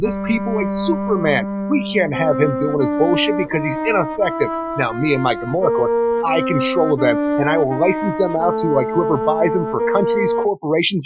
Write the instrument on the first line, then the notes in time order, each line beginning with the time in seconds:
bassoon
0.02 G3
2.11 C4
2.77 D4
3.50 D#4
4.19 E4
4.87 F4
5.60 A#3
6.25 C4
6.96 D4
7.69 D#4
8.38 A3
9.76 A#3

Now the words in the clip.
This people like Superman, we can't have him doing his bullshit because he's ineffective. Now, me and my Gamorra Corps, I control them and I will license them out to like whoever buys them for countries, corporations.